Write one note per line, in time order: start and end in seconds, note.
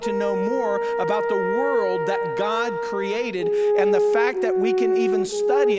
0.01 3.37 A#4
3.38 4.32 G#4
4.32 5.28 F#4
5.28 5.76 G#4